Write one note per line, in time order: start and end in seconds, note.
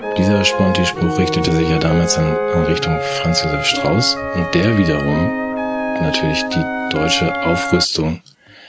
0.00 0.93 G#3
0.00 0.48 D#4
0.00 0.92 C5
0.00 0.93 G#5
0.50 0.95 F4
0.93 1.85 D#3
0.93 1.87 F#4
0.93 1.86 A#4
0.93 2.81 F#5
1.86 2.77 G#3
1.86 3.71 G#4
1.86 2.78 C5
2.77 3.69 C#3
2.77 3.70 C#5
2.77 4.16 F5
3.70 5.09 C#4
3.70 5.12 C#4
3.70 7.84 G#4
4.16 5.54 D#5
5.09 6.95 C4
5.09 6.93 D#4
5.56 6.48 G#5
6.51 6.95 F#5
6.95 7.84 C#4
6.95 7.84 F5